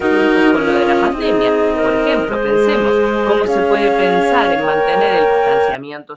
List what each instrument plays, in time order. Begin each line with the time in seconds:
0.00 cello D#4, horn F#4, clarinet A#4, flute D#5
0.55 cello C#4, horn F4
1.12 cello C4, horn D#4, clarinet G#4
1.75 clarinet A#4
2.28 cello G#3, horn G#4, clarinet C5
3.46 cello C#4, clarinet C#5, flute F5
4.58 cello A#3, horn A#4, flute G5